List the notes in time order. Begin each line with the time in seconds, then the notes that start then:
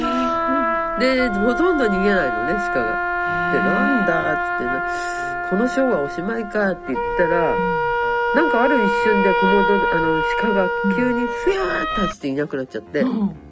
0.00 E4
1.16 F4
6.93 A#4
11.56 D#5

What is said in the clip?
でほとんど逃げないのね鹿が。でなんだっつってねこのショーはおしまいかって言ったら、なんかある一瞬でコモドあの鹿が急にフヤーッと走っていなくなっちゃって。